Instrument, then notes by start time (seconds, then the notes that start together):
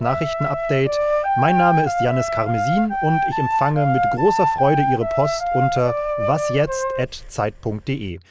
flute
0.00 E5
0.84 D5
1.23 G5
1.85 F5
2.06 E5
2.45 F5
2.89 G5
3.30 A5
3.74 F5
4.16 A5
4.57 G5
5.00 E5
5.39 F5
5.83 D5
6.66 C5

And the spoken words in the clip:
Nachrichtenupdate. Mein Name ist Jannis Karmesin und ich empfange mit großer Freude Ihre Post unter wasjetzt.zeit.de.